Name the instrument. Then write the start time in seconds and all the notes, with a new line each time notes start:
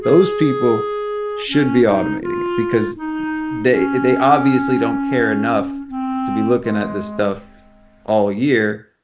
clarinet
0.00 G#4
1.47 C#4
1.83 D#4
2.21 F4
2.95 D#4
3.68 C#4
5.88 C4
6.60 G#3